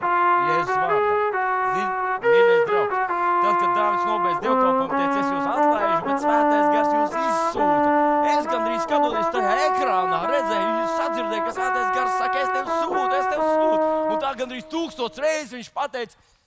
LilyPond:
\new Staff \with { instrumentName = "trombone" } { \time 4/4 \tempo 4 = 135 f'4. fis'8 gis'4 fis'4~ | fis'4 ais'4 gis'8 fis'8 f'4~ | f'2 c'4 cis'4~ | cis'8 d'8 e'8 cis'8 d'2 |
e'4 d'2 e'4 | d'8 e'8 fis'2 e'4~ | e'2 fis'2~ | fis'8 e'8 fis'4 dis'2 | }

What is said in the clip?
Jēzus vārdā. Zini, mīļais draugs. Tad, kad Dārvids nobeidz dievkalpojumu, teica, es jūs atlaižu, bet svētais gars jūs izsūta. Es gandrīz skatoties tajā ekrānā, redzēju, sadzirdēju, ka svētais gars saka, es tevi sūtu, es tevi sūtu. Un tā gandrīz tūkstoš reizes viņš pateica,